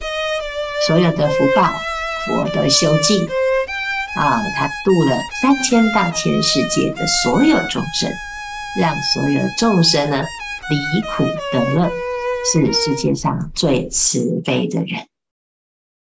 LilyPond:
\new Staff \with { instrumentName = "violin" } { \time 4/4 \tempo 4 = 147 dis''4 d''2 c''4 | e''2 d''2 | c''4 g''4 gis''2 | ais''4 gis''8 g''8 f''4 dis''4~ |
dis''4 f''4 fis''4 gis''4~ | gis''1~ | gis''4 ais''8 gis''8 fis''4 dis''4 | cis''4 b'2 ais'4 | }